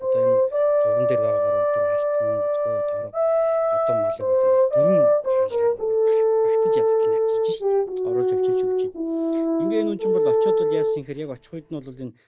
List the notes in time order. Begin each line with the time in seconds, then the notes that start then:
0.00 C5
0.51 D5
3.13 E5
4.19 C5
4.71 D5
5.24 C5
5.50 A#4
5.79 A4
7.60 G4
7.87 F#4
8.94 E4
9.99 A4